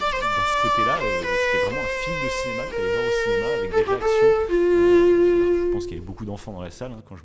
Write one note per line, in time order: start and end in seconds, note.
0.00 0.12 D5
0.12 0.21 C5
0.21 0.96 D5
1.00 1.23 C5
1.23 1.71 B4
1.71 2.71 C5
2.71 3.71 A#4
3.72 3.84 A4
3.86 3.99 G4
4.00 4.48 A4
4.48 5.98 F4